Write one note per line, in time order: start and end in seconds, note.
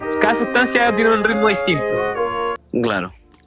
0.00 0.41 D#4
0.00 0.84 G4
0.00 0.43 A#4
0.00 1.27 D#5
0.41 0.84 C4
0.41 1.29 C5
0.86 1.29 G#3
0.86 1.93 G#4
1.27 1.72 C#4
1.27 1.73 C#5
1.27 1.70 F5
1.72 2.15 G#3
1.72 2.15 C5
1.72 2.15 D#5
1.96 2.16 F#4
2.15 2.56 A#3
2.15 2.56 F4
2.15 2.56 A#4
2.15 2.56 C#5